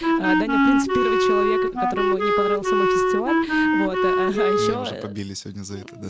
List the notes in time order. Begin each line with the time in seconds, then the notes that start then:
0.01 E4
0.21 D#4
0.45 C#4
0.86 F#4
1.73 B3
1.94 F#4
2.16 G#4
2.61 F#4
3.23 E4
3.46 D#4
3.90 F#4
4.33 G#4